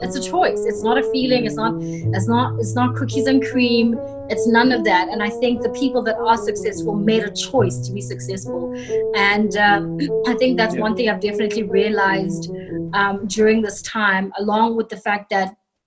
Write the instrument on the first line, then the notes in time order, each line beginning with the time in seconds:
tuba
0.01 F#3
0.39 G#3
0.81 A3
1.21 D3
1.61 E3
2.02 A2
3.11 A3
3.51 B3
3.93 C#4
4.33 A3
4.72 E4
5.11 A#3
5.55 B3
6.15 A#3
6.36 G#3
6.56 F#3
6.74 E3
7.13 F#3
7.57 B2
8.45 B3
8.87 A3
9.29 G#3
9.46 F#3
9.67 E3
10.07 A3
10.46 F3
10.87 F#3
11.26 G#3
11.69 A3
12.07 E3
12.46 F#3
12.70 E3